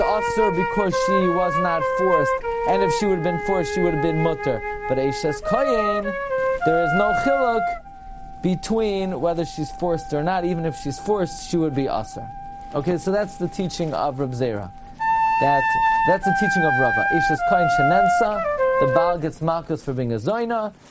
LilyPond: \new Staff \with { instrumentName = "flute" } { \time 4/4 \tempo 4 = 100 ais'4. c''8 cis''4 c''4 | ais'4 gis'2.~ | gis'4 dis''4 cis''8 c''8 f''4~ | f''4 g''2.~ |
g''1~ | g''1~ | g''4 a''2 g''4~ | g''4 f''4. e''16 d''16 c''4 | }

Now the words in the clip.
asur because she was not forced, and if she would have been forced, she would have been mutter. But Eishes Kayin, there is no chiluk between whether she's forced or not. Even if she's forced, she would be asur. Okay, so that's the teaching of Reb Zera. That that's the teaching of Rava. Eishes Kayin Shenensa. The Baal gets malchus for being a Zoina.